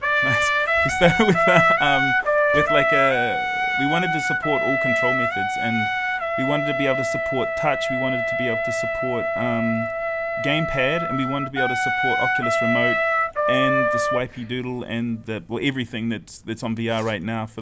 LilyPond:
\new Staff \with { instrumentName = "trumpet" } { \time 4/4 \tempo 4 = 135 d''4. e''8 fis''4 e''4 | fis''4 d''4 e''4 fis''4~ | fis''2 e''2 | fis''2 e''2~ |
e''1~ | e''1~ | e''2 fis''2 | e''2 d''2 | }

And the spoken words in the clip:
nice. We started with a, um with like a we wanted to support all control methods and we wanted to be able to support touch. We wanted to be able to support um, gamepad and we wanted to be able to support Oculus Remote and the swipey doodle and the well everything that's that's on VR right now for